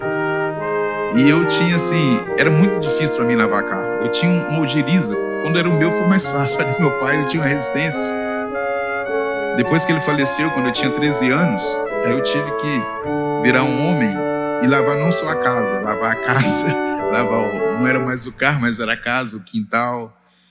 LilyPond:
<<
  \new Staff \with { instrumentName = "trumpet" } { \time 4/4 \tempo 4 = 106 ais'4 c''4 ais'4 gis'4 | g'4 f'2.~ | f'4 cis''4 c''4 f''4~ | f''8 gis''8 fis''2 f''4 |
fis''4 a''4 gis''4 fis''4~ | fis''4 e''8 d''8 cis''4 fis''4~ | fis''2 e''4 d''4 | e''4 fis''4 e''2 | }
  \new Staff \with { instrumentName = "horn" } { \time 4/4 g'4 gis'4 g'4 f'4 | dis'2 d'2~ | d'4 dis'2 gis'4~ | gis'4 cis''4 dis''4 cis''4~ |
cis''2~ cis''8 b'8 a'4 | d''8 cis''8 b'4 a'2~ | a'4 d''4 cis''4 b'4 | a'8 g'8 fis'4 b'4 a'8 g'8 | }
  \new Staff \with { instrumentName = "trombone" } { \time 4/4 dis'2~ dis'8 d'8 c'4 | ais1~ | ais2 gis4 cis'8 dis'8 | f'4 ais'4 gis'2 |
cis'4 fis'4 f'4 fis'8 e'8 | d'4 e'2 d'4~ | d'4 a'4. g'8 fis'4 | e'4 d'2 cis'4 | }
  \new Staff \with { instrumentName = "tuba" } { \time 4/4 dis4 gis4 dis4 f4 | g8 gis8 ais2.~ | ais4 g4 gis4 cis4 | cis'8 c'8 ais4 c'4 cis'4 |
a8 gis8 fis4 cis'4 d'8 cis'8 | b8 a8 gis4 a4 d4 | d'2 a4 b4 | cis'4 d'4 g4 a4 | }
>>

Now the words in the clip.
E eu tinha assim, era muito difícil para mim lavar carro. Eu tinha um Ogiriza, quando era o meu foi mais fácil, do meu pai eu tinha uma resistência. Depois que ele faleceu, quando eu tinha 13 anos, aí eu tive que virar um homem e lavar não só a casa, lavar a casa, lavar o, não era mais o carro, mas era a casa, o quintal.